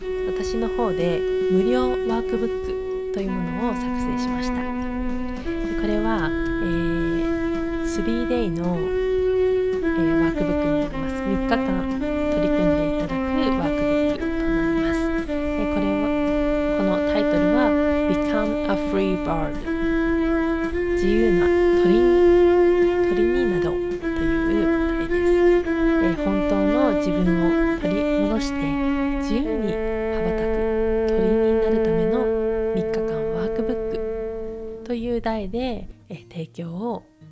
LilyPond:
\new Staff \with { instrumentName = "viola" } { \time 4/4 \tempo 4 = 55 fis'2. b4~ | b4 e'2. | fis'4 e'8 d'8 c'4 d'4 | c'8 d'8 e'4 d'2~ |
d'2 e'4 f'4~ | f'2 e'4 f'8 e'8 | d'4 e'8 d'8 cis'4 a4~ | a1 | }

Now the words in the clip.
私の方で無料ワークブックというものを作成しました。でこれは、え 3day の、えワークブックになります。3日間 取り組んでいただくワークブックとなります、えこれはこのタイトルは Become a Free Bird 自由な鳥に鳥になろうという題です、えー、本当の自分を取り戻して自由に羽ばたく鳥になるための 3日間ワークブック という題で、えー、提供を